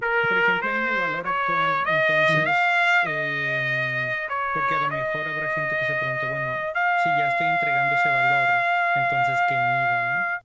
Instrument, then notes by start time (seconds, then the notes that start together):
trumpet
0.01 A#4
0.61 C5
1.24 C#5
1.85 D#5
2.45 F5
3.06 D#5
4.29 C#5
4.90 D#5
6.74 F5